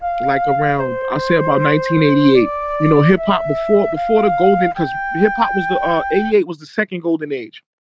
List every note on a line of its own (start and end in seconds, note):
0.00 0.78 F5
0.78 2.34 C5
2.34 3.13 D5
3.16 3.94 E5
3.94 4.73 F5
4.74 6.32 G5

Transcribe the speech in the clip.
like around, I'll say about 1988, you know, hip hop before before the golden, because hip hop was the uh 88 was the second golden age.